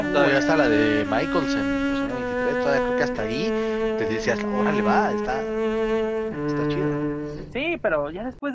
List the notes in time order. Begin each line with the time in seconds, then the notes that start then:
0.00 D4
1.05 C#4
2.10 B3
3.18 A3
4.23 G#3
5.28 A3
6.32 D3